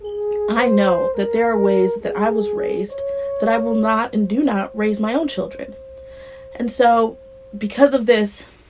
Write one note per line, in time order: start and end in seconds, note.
0.00 0.56 G#4
0.56 1.14 C5
1.14 2.01 A#4
2.01 2.87 G#4
2.88 4.02 C#5
4.02 8.05 C5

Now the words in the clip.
I know that there are ways that I was raised that I will not and do not raise my own children. And so, because of this,